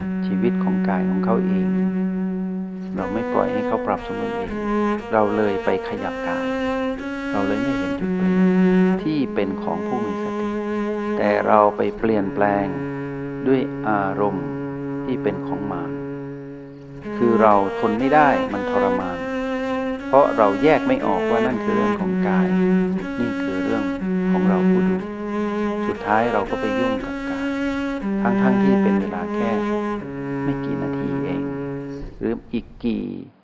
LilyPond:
\new Staff \with { instrumentName = "cello" } { \time 4/4 \tempo 4 = 60 fis2. b4 | ais8 gis8 ais4 c'4 cis'4 | fis4 gis2. | cis1~ |
cis4 gis8 ais8 c'8 b8 c'4 | cis'4 a8 gis8 fis4 cis'4 | fis4 gis4 ais8 c'8 cis'4 | g4 gis4 cis2 | }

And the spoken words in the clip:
ชีวิตของกายของเขาเองเราไม่ปล่อยให้เขาปรับสมดุลเองเราเลยไปขยับกายเราเลยไม่เห็นจุดเปลี่ยนที่เป็นของผู้มีสติแต่เราไปเปลี่ยนแปลงด้วยอารมณ์ที่เป็นของมารคือเราทนไม่ได้มันทรมานเพราะเราแยกไม่ออกว่านั่นคือเรื่องของกายนี่คือเรื่องของเราผู้ดูสุดท้ายเราก็ไปยุ่งกับกายทั้งๆทที่เป็นเวลาแค่ไม่กี่นาทีเองหรืออีกกี่